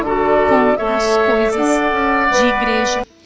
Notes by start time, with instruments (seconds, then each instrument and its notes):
0.00 bassoon D3, oboe A4, flute D5
0.06 clarinet F#4
0.76 bassoon A3, clarinet A4, oboe C#5, flute E5
1.51 bassoon D4, oboe D5, flute F#5
1.91 bassoon C#4
2.30 bassoon B3, clarinet B4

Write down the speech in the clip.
com as coisas de igreja.